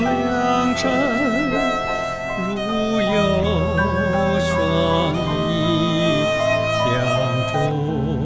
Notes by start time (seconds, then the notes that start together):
0.00 E5
2.56 D#5
3.43 C#5
5.14 D#5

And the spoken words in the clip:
良辰双翼相助